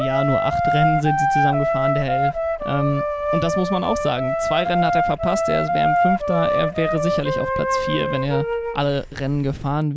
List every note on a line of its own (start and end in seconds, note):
0.00 0.50 E5
0.50 1.01 F5
1.03 1.52 G5
1.52 2.03 E5
2.06 2.32 F5
2.33 2.58 E5
2.59 4.14 D5
4.14 4.63 E5
4.63 5.15 F5
5.18 5.66 E5
5.66 6.18 F5
6.19 6.71 D5
6.73 6.96 D#5
6.96 7.22 D5
7.23 8.27 C5
8.29 8.80 A#4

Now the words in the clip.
ja, nur acht Rennen sind sie zusammengefahren, der elf. Ähm, und das muss man auch sagen. Zwei Rennen hat er verpasst, er wäre im Fünfter, er wäre sicherlich auf Platz vier, wenn er alle Rennen gefahren